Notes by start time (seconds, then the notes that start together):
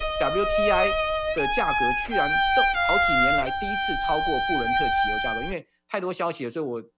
0.00 D#5
1.37 G#5
2.10 G5
2.74 F5
3.45 G5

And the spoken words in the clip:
WTI 的价格居然这好几年来第一次超过布伦特汽油价格，因为太多消息了，所以我。